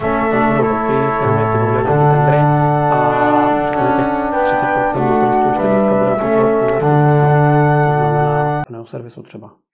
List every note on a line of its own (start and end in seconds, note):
0.00 1.23 A3
0.00 0.30 C#4
0.00 4.31 A4
0.00 0.62 E5
0.30 0.61 D4
0.62 1.85 E4
0.62 1.85 C#5
1.23 1.85 A2
1.85 3.10 D3
1.85 6.18 D4
1.85 4.31 F#5
3.10 3.72 D4
3.73 4.32 C#4
4.31 4.94 B3
4.31 4.93 B4
4.31 4.93 G5
4.95 5.57 A3
4.95 5.55 F#4
4.95 5.58 F#5
5.55 6.19 G3
5.55 6.17 B4
5.55 6.81 E5
6.19 6.81 A3
6.19 6.81 C#4
6.19 8.64 A4
6.81 8.64 D3
6.81 8.64 D4
6.81 8.64 F#5